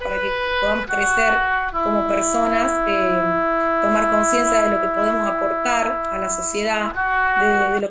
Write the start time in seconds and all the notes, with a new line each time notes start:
0.00 B4
0.87 F#4
1.72 E4
6.94 F#4